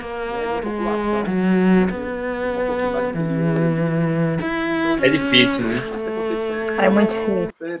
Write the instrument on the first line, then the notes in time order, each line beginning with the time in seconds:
cello
0.00 A#3
0.62 G#3
1.26 F#3
1.90 B3
3.14 E3
4.41 E4
4.98 C#4
5.62 A3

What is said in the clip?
né, de uma população, né, eu um pouquinho mais no interior ali, né? Então, assim, é difícil, né? Essa concepção da população, é muito difícil.